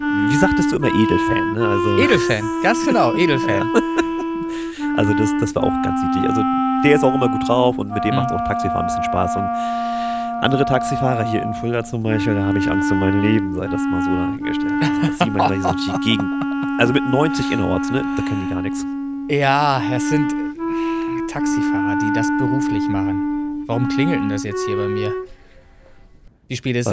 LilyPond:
\new Staff \with { instrumentName = "clarinet" } { \time 4/4 \tempo 4 = 76 d'4 e'4 f'4 e'4~ | e'2 d'4 c'4~ | c'2 ais2~ | ais2.~ ais16 d'8.~ |
d'4~ d'16 cis'4 d'4 cis'8.~ | cis'1~ | cis'4 d'4 e'4 d'4~ | d'2 cis'4 fis'4 | }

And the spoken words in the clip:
wie sagtest du immer, Edelfan. Ne? Also, Edelfan, ganz genau, Edelfan. also das, das war auch ganz niedlich. Also der ist auch immer gut drauf und mit dem Mhm. macht auch Taxifahren ein bisschen Spaß. Und andere Taxifahrer hier in Fulda zum Beispiel, da habe ich Angst um mein Leben, sei das mal so dahingestellt. Also, das sieht man gleich so die Gegend. Also mit 90 innerorts, ne? Da kennen die gar nichts. Ja, das sind äh, Taxifahrer, die das beruflich machen. Warum klingelt denn das jetzt hier bei mir? Wie spät ist Was?